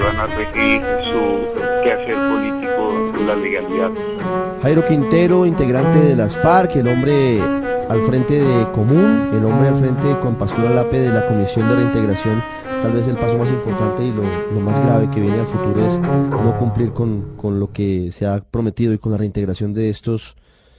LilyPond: \new Staff \with { instrumentName = "double bass" } { \time 4/4 \tempo 4 = 114 e'8 dis'8 cis'8 b8 ais4 b4 | cis'4 b8 a8 gis4 a8 gis8 | fis4 b8 a8 gis8 fis8 e4 | b4 e'8 dis'8 cis'8 b8 a8 gis8 |
fis4 cis'4 cis4 fis4 | ais4 b4 cis'4 dis'4 | c'4 ais8 gis8 fis4 gis4 | cis4 gis8 fis8 f8 cis8 gis,4 | }